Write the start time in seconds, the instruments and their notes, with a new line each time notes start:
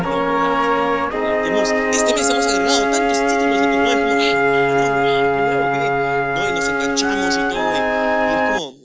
0.00 cello A#3, trombone C#4, violin A#4, trumpet C#5
1.10 cello C4, trombone D#4, violin G#4, trumpet D#5
2.17 cello C#4, trombone C#4, trumpet F5
4.32 cello C#3
6.47 cello C#4
7.00 trumpet F#5
7.53 cello C4, trombone D#4, trumpet G#5